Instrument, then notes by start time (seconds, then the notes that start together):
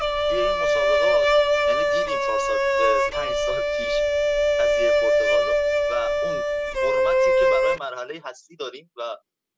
violin
0.00 D5
2.07 C#5
3.12 D5
6.73 C5